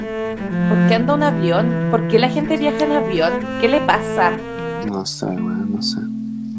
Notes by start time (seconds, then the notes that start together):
0.00 A3
0.39 G3
0.50 F3
0.97 E3
2.47 A3
3.16 B3
3.41 C4
3.91 A3
4.39 A#3